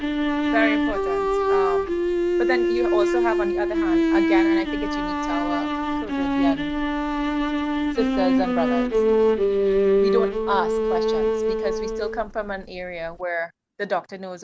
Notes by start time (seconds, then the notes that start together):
0.00 D4
0.93 G4
1.87 F4
3.74 E4
4.64 D4
6.09 C#4
6.56 D4
7.95 C4
8.43 B3
8.91 A3
9.37 G3
10.31 A3